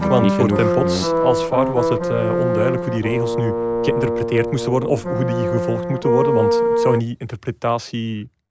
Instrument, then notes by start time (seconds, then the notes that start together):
bassoon
0.00 G3
0.49 F3
0.99 E3
1.49 C3
1.74 E3
1.99 F3
3.01 A#2
5.03 F3
6.02 A#3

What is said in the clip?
Nog want voor genoeg, Tim Potts als VAR was het eh, onduidelijk hoe die regels nu geïnterpreteerd moesten worden of hoe die gevolgd moeten worden. Want het zou niet interpretatie